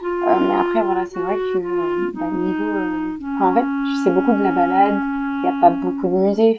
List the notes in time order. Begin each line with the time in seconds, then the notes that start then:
0.00 F4
1.11 F#4
1.60 F4
2.11 D#4
3.18 C#4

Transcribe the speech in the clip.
Euh, mais après, voilà, c'est vrai que euh, bah, niveau. euh, en fait, tu sais beaucoup de la balade. Il n'y a pas beaucoup de musées.